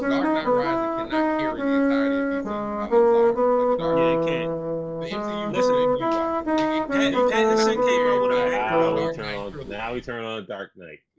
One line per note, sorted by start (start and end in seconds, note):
0.00 0.21 C#4
0.21 0.44 D#4
0.44 0.62 B3
0.62 1.07 E4
1.11 1.55 D#4
1.56 2.44 C#4
2.44 2.88 G#3
2.89 3.34 A#3
3.34 3.77 B3
3.77 5.10 E3
5.10 5.53 G#3
5.53 5.97 B3
5.99 6.44 E4
6.45 6.88 D#4
6.88 7.10 C#4
7.13 7.31 B3
7.31 7.74 A3
7.74 8.63 B3
8.69 9.13 E3